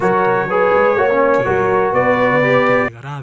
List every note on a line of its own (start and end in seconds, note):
0.00 0.73 F#3
0.00 0.48 F#4
0.00 0.49 A#4
0.00 1.93 C#5
0.49 0.97 G#4
0.49 0.97 B4
0.74 0.96 G#3
0.96 1.44 A#3
0.96 1.09 F#4
0.96 1.45 C#5
1.10 1.44 C#4
1.44 1.92 F#3
1.44 2.41 F#4
1.44 1.93 A#4
1.92 2.88 B3
1.92 2.88 B4
1.92 2.88 D5
2.42 2.88 G4